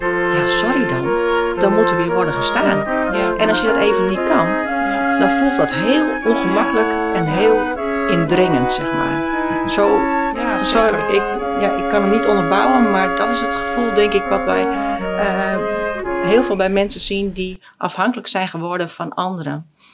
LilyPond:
<<
  \new Staff \with { instrumentName = "flute" } { \time 4/4 \tempo 4 = 116 c''2 cis''4 c''4 | cis''4 dis''4 c''4 cis''4 | dis''4 f''4. fis''8 gis''4~ | gis''4 fis''2 e''4 |
fis''4 gis''2 a''4 | gis''4. fis''8 f''2~ | f''1 | fis''8 f''8 dis''2 cis''4 | }
  \new Staff \with { instrumentName = "oboe" } { \time 4/4 a'2 ais'4 a'4 | ais'4. g'8 f'8 a'16 f'8. ais'8 | gis'1 | cis''2 b'4 cis''4 |
b'2. cis''4 | dis''4 c''4 cis''2~ | cis''1~ | cis''2 c''4 gis'4 | }
  \new Staff \with { instrumentName = "clarinet" } { \time 4/4 f'1~ | f'4 g'8 dis'8 f'8 dis'8 cis'8 fis'8 | f'8 dis'8 cis'2 dis'4 | e'2 dis'4 gis'4 |
fis'4 e'2. | dis'4 gis'2.~ | gis'1 | cis'4 ais'4 gis'8. fis'16 f'4 | }
  \new Staff \with { instrumentName = "bassoon" } { \time 4/4 f2 ais4 f4 | ais8 gis8 g8 c'8 a8 f8 ais4 | c'4 cis'2 c'4 | cis'4 a4 b4 cis'4 |
dis'4 e'4 dis'4 cis'4 | c'4 gis4 cis'2~ | cis'2.~ cis'8 c'8 | ais8 gis8 fis4 gis4 cis4 | }
>>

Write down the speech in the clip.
ja, sorry dan. Dan moeten we weer worden gestaan. Ja. En als je dat even niet kan, Ja. dan voelt dat heel ongemakkelijk en Ja. heel indringend, zeg maar. Zo, Ja, zo ik, ja, ik kan hem niet onderbouwen, maar dat is het gevoel, denk ik, wat wij eh, heel veel bij mensen zien die afhankelijk zijn geworden van anderen.